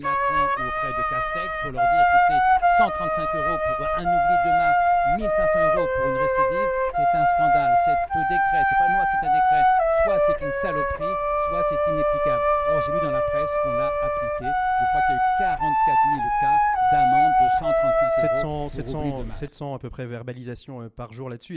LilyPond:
\new Staff \with { instrumentName = "flute" } { \time 4/4 \tempo 4 = 104 cis''4 dis''2 f''4 | fis''8 f''8 dis''2 f''4~ | f''4 dis''4 c''2 | f''2 g''2 |
fis''4 e''8 d''8 cis''4 d''4~ | d''1~ | d''4 fis''2 a''4 | gis''4 fis''4. e''4. | }